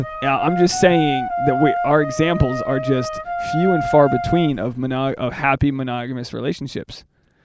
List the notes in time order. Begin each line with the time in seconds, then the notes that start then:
0.00 D#5
0.35 F5
0.70 F#5
1.29 F5
1.96 D#5
3.24 F5